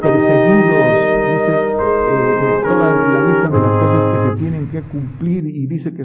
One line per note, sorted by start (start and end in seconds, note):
0.00 0.88 D#3
0.00 2.61 D#4
0.00 0.88 G4
0.00 1.75 D#5
0.88 1.75 G3
0.88 2.18 A#4
1.78 2.63 G#3
1.78 2.63 C5
2.18 3.05 G#4
2.63 3.50 D#3
2.63 3.49 C#4
2.63 3.50 A#4
3.09 3.47 G4
3.47 4.40 G#2
3.47 4.36 C4
3.47 4.34 D#4
3.47 4.39 G#4